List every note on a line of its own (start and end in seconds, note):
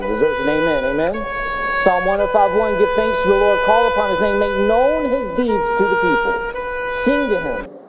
0.00 1.09 B4
1.13 2.18 C#5
2.18 5.45 B4
5.47 6.54 A#4
6.54 7.63 B4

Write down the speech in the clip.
It deserves an amen. Amen. Psalm 105, 1, Give thanks to the Lord, call upon his name, make known his deeds to the people. Sing to him